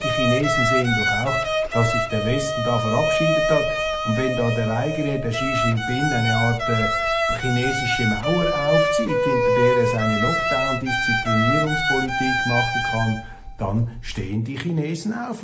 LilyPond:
\new Staff \with { instrumentName = "violin" } { \time 4/4 \tempo 4 = 144 dis''4 e''4 fis''4 e''8 dis''8 | e''4 dis''2.~ | dis''1~ | dis''8. e''4 fis''2 e''16~ |
e''4.~ e''16 fis''2 d''16~ | d''4.~ d''16 b'2~ b'16 | e''2 g''4 e''4 | fis''4 g''2. | }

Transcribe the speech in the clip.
Die Chinesen sehen doch auch, dass sich der Westen da verabschiedet hat. Und wenn da der eigene, der Xi Jinping, eine Art äh, chinesische Mauer aufzieht, hinter der er seine Lockdown-Disziplinierungspolitik machen kann, dann stehen die Chinesen auf.